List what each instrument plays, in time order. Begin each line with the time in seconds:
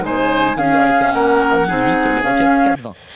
0.00 bassoon G#3, clarinet D#4, oboe C5, flute G#5
0.57 clarinet C#4, bassoon C#4, oboe G#4, flute F5
1.12 bassoon A#3, oboe A#4, flute F#5
1.67 bassoon C4, clarinet D#4, oboe G#4
2.22 clarinet C#4, bassoon C#4, flute F5